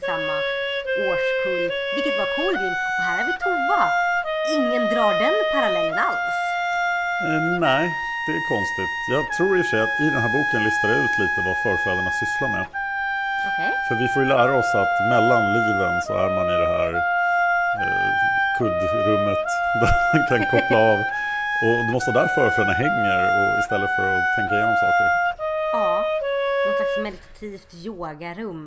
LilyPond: \new Staff \with { instrumentName = "clarinet" } { \time 4/4 \tempo 4 = 71 cis''4 c''4 cis''4 fis''4 | f''4 dis''2 f''4~ | f''4 ais''2 gis''4~ | gis''2. g''4~ |
g''4 f''2 dis''4 | f''4 g''4 dis''4 f''4 | g''4 gis''4 fis''4 f''4 | fis''4 f''4 dis''4 cis''4 | }